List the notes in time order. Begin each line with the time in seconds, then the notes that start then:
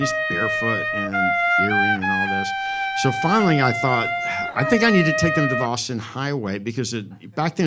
0.00 D#5
1.12 F5
1.69 G5
2.01 G#5
2.26 G5
3.39 F5
4.55 D#5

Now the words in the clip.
He's barefoot and earring and all this. So finally, I thought, I think I need to take them to the Austin Highway because it, back then